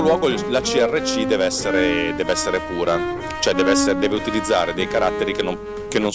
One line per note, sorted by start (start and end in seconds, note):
0.00 0.32 F#3
0.34 0.64 G#3
0.64 0.94 A#3
0.94 1.58 C4
1.62 2.21 D4
2.21 2.85 D#4
2.85 3.17 F4
3.19 3.50 D#4
3.50 4.14 C#4
4.15 4.77 D#4
4.77 6.05 G#3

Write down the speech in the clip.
luogo la CRC deve essere, deve essere pura, cioè deve, essere, deve, utilizzare dei caratteri che non, che non,